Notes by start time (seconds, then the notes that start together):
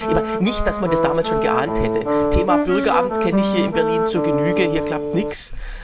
0.00 A3
0.44 G#3
0.84 E3
1.22 A3
1.65 A2
2.04 D3
2.47 D4
2.66 C#4
2.89 B3
3.08 A3
3.30 G3
3.71 A3
4.12 D3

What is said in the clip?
Meine, nicht, dass man das damals schon geahnt hätte. Thema Bürgeramt kenne ich hier in Berlin zur Genüge, hier klappt nichts.